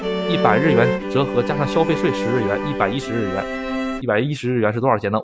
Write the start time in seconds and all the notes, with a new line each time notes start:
0.00 F#3 A3 A4 D5
0.50 C5
0.99 G3 D4 G4 B4
2.99 C4 E5